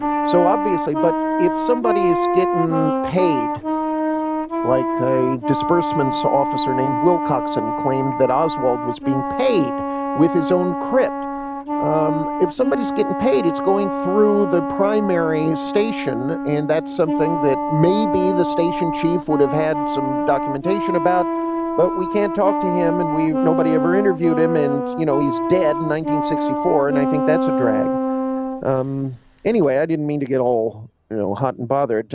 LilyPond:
\new Staff \with { instrumentName = "saxophone" } { \time 4/4 \tempo 4 = 67 d'4 dis'4 f'4 c'8 d'8 | dis'4 e'4 d'2~ | d'2 cis'2~ | cis'4 d'4 cis'2~ |
cis'2. d'4~ | d'4. cis'8 d'4 e'4~ | e'4 d'4 c'4 b4 | e'4 d'4 c'2 | }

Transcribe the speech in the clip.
So obviously, but if somebody is getting paid like a disbursements officer named Wilcoxon claimed that Oswald was being paid with his own crypt. Um, if somebody's getting paid, it's going through the primary station, and that's something that maybe the station chief would have had some documentation about. But we can't talk to him, and we nobody ever interviewed him, and you know he's dead in 1964, and I think that's a drag. Um, anyway, I didn't mean to get all you know, hot and bothered.